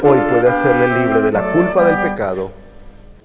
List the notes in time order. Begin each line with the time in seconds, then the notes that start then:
0.00 D4 F4 A4 F5
0.44 B3 D4 G4
0.88 C4 E5
1.31 F#3 A3 A4 D5
1.74 G3 B3 G4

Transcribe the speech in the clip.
hoy puede hacerle libre de la culpa del pecado,